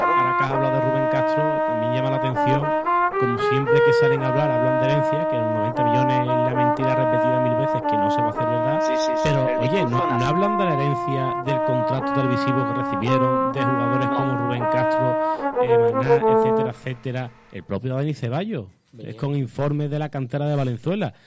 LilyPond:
\new Staff \with { instrumentName = "trombone" } { \time 4/4 \tempo 4 = 115 f'4 dis'2.~ | dis'8 d'8 dis'8 f'8 g'8 gis'8 ais'4 | dis'2. d'4 | dis'8 d'8 dis'2 d'4 |
dis'2. f'4~ | f'2 dis'4 cis'4~ | cis'4 c'4 cis'2 | dis'4. cis'16 b16 ais8 c'16 ais16 a4 | }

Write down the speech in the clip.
vamos. Ahora que has hablado de Rubén Castro, también llama la atención, como siempre que salen a hablar, hablan de herencia, que los 90 millones es la mentira repetida mil veces, que no se va a hacer verdad. Sí, sí, sí, Pero, oye, no, hablan de la herencia del contrato televisivo que recibieron, de jugadores No. como Rubén Castro, eh, Maná, etcétera, etcétera. El propio Dani Ceballos, es con informes de la cantera de Valenzuela.